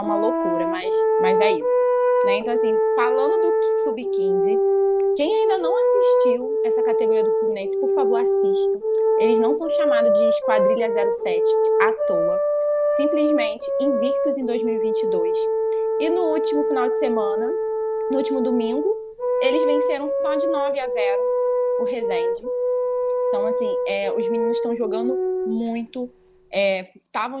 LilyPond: \new Staff \with { instrumentName = "horn" } { \time 4/4 \tempo 4 = 75 e'4 a'4 b'4 a'4~ | a'4 g'4. a'8 b'4 | a'4. g'4. a'4 | d''4 c''8 ais'8 a'4 d''4~ |
d''4 cis''4 a'2~ | a'1 | b'4 cis''4 b'4. ais'8 | b'2 ais'4 fis'4 | }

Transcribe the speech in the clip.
uma loucura, mas, mas é isso. Né? Então, assim, falando do sub-15, quem ainda não assistiu essa categoria do Fluminense, por favor, assistam. Eles não são chamados de Esquadrilha 07 à toa. Simplesmente invictos em 2022 e no último final de semana, no último domingo, eles venceram só de 9 a 0 o Resende. Então, assim, é, os meninos estão jogando muito. Estavam